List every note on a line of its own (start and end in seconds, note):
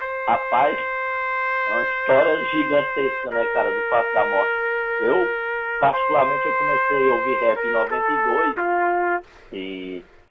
0.00 3.30 C5
3.31 5.92 A#4
5.92 7.56 C5
7.56 7.89 A#4
7.90 8.56 A4
8.57 9.22 F4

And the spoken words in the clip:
Rapaz, é uma história gigantesca, né, cara, do fato da morte. Eu, particularmente, eu comecei a ouvir rap em 92 e